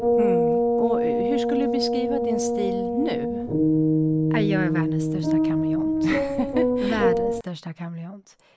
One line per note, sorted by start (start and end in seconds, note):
0.00 3.48 A#3
3.49 5.22 D#3
5.22 6.09 D#4
6.10 6.53 C#4
6.53 6.96 B3
7.00 7.41 A#3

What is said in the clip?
Mm. Och hur skulle du beskriva din stil nu? Jag är världens största kameleont. världens största kameleont.